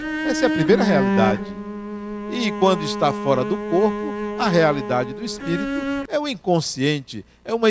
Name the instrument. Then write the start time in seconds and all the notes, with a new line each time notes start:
cello
0.00 D#4
0.67 G3
1.35 G#3
5.40 C#4